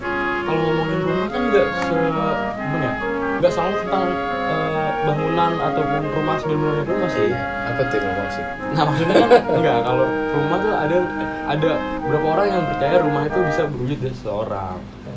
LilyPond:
<<
  \new Staff \with { instrumentName = "flute" } { \time 4/4 \tempo 4 = 140 cis''2~ cis''8 dis''8 f''4~ | f''4 dis''2 cis''4 | dis''4 f''2 g''4 | gis''4 f''4 dis''4 cis''4 |
dis''4 f''2. | gis''2 f''4 g''4~ | g''2. gis''4 | g''4 f''2 dis''4 | }
  \new Staff \with { instrumentName = "oboe" } { \time 4/4 gis'4 ais'4. c''8 cis''4~ | cis''8 gis'8 ais'4 gis'4. g'8 | c''4 cis''2. | dis''4. cis''8 c''4 ais'4 |
gis'1~ | gis'4 c''4 ais'2~ | ais'2. c''4 | g'4 c''4 ais'8 gis'8 g'4 | }
  \new Staff \with { instrumentName = "clarinet" } { \time 4/4 f'2 fis'4 gis'4 | cis'4 ais4 c'4 cis'4 | gis'2. ais'4 | gis'2~ gis'8 fis'8 f'4 |
dis'4 cis'2. | dis'2 d'4 dis'4~ | dis'1~ | dis'2 d'4 ais4 | }
  \new Staff \with { instrumentName = "bassoon" } { \time 4/4 cis'4 ais4 fis4 cis'4 | f4 g4 gis4 ais4 | gis4 cis'4 c'4 ais4 | c'4 cis'4 gis4 ais4 |
c'4 cis'4 cis4 cis'4 | c'4 gis4 ais4 dis4~ | dis2 dis'4 c'4 | ais4 gis4 ais4 dis4 | }
>>